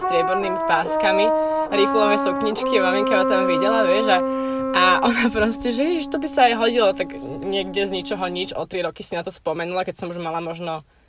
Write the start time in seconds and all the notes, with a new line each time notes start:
0.00 F#4
0.42 E4
0.85 D#4
1.69 C#4
2.58 C4
5.14 C#4